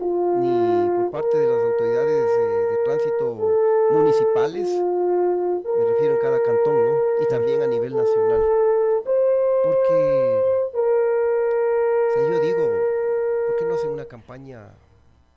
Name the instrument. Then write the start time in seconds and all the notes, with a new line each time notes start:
horn
0.00 F4
1.15 A#4
3.38 A4
4.52 F4
5.64 A#4
7.90 A4
9.06 C5
10.73 A#4